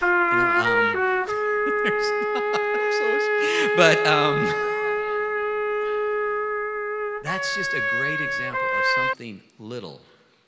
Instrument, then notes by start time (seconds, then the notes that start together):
trumpet
0.01 F4
0.63 A#4
0.94 F#4
1.27 G#4
7.26 C#5
8.53 C5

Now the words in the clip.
You know, um, there's not. So, but um, that's just a great example of something little